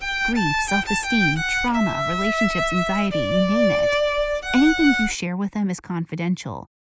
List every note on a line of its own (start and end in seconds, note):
0.00 0.34 G5
0.35 0.67 A5
0.67 0.84 G5
0.86 1.03 A5
1.03 1.36 G5
1.36 1.70 F#5
1.74 3.10 E5
3.11 4.42 D5
4.42 5.10 F#5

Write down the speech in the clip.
grief, self esteem, trauma, relationships, anxiety, you name it. Anything you share with them is confidential.